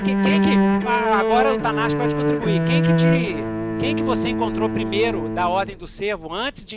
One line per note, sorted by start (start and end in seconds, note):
0.00 0.81 G3
0.82 1.59 A3
1.59 2.40 D3
2.44 3.24 E3
3.24 5.67 A2